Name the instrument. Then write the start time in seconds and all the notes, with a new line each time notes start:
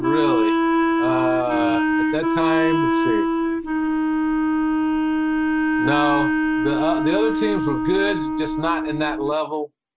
clarinet
0.00 E4
1.46 D#4
2.19 E4
3.62 D#4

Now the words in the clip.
really. Uh, at that time, let's see. No, the uh, the other teams were good, just not in that level.